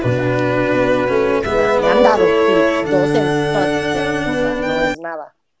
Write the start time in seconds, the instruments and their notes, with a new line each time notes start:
0.00 tuba B2, cello D4, horn F#4, violin B4
0.73 tuba B3
1.07 tuba A3, cello C#4
1.44 tuba G#3, cello B3, horn B4, violin E5
1.82 violin D5
2.13 tuba A3, cello E4, horn A4, violin C#5
2.83 tuba D3, cello D4, violin F#5
3.58 tuba D4
3.93 tuba C#4
4.25 tuba B3, horn B4
4.61 violin G5